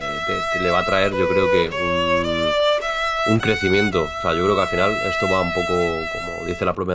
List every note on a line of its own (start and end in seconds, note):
0.00 1.11 E5
1.11 1.67 B4
1.71 2.24 C#5
2.24 2.80 D5
2.81 3.37 E5
3.39 3.92 F#5
3.92 6.72 E5